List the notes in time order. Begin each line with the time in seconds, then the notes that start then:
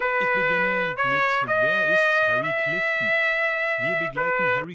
0.00 B4
0.96 C#5
1.47 D#5
2.43 E5
4.15 B4